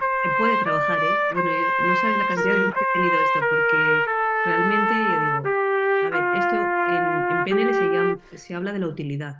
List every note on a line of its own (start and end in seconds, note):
0.00 0.65 C5
0.65 1.33 D5
1.35 2.36 C5
2.36 2.71 A#4
2.75 3.41 C5
3.41 4.06 A#4
4.06 5.43 A4
5.44 6.12 G4
6.12 7.49 F4
7.50 8.18 G4